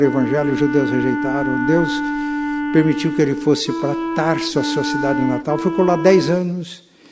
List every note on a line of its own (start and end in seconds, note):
0.00 3.64 D4
3.64 4.52 E4
4.52 5.43 D4
5.45 6.36 E4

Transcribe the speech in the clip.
o evangelho, os judeus rejeitaram. Deus permitiu que ele fosse para Tarso, a sua cidade natal. Ficou lá dez anos.